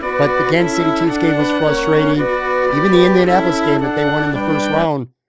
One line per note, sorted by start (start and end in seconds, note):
0.00 0.54 B3
0.00 0.54 F#4
0.00 0.54 B4
0.00 0.53 D5
0.53 1.07 C#4
0.53 1.08 E4
0.53 1.35 A4
0.53 1.08 E5
1.07 1.61 D4
1.07 1.63 D4
1.07 2.16 F#5
1.36 1.63 B4
1.63 2.16 A#3
1.63 2.16 C#4
1.63 2.18 C#5
2.16 3.24 B3
2.16 2.70 F#4
2.16 3.25 B4
2.16 3.26 D5
2.71 3.25 G4
3.25 3.79 C#4
3.25 3.80 E4
3.25 4.33 A4
3.25 3.80 E5
3.80 4.85 D4
3.80 4.32 D4
3.80 4.34 F#5
4.32 4.85 G3
4.32 4.85 B4
4.32 4.85 G5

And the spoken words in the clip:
but the Kansas City Chiefs game was frustrating. Even the Indianapolis game that they won in the first round